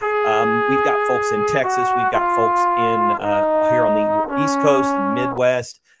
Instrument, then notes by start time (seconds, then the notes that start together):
trombone
0.01 G#4
1.63 F#4
2.14 F4
3.21 D#4
4.28 C#4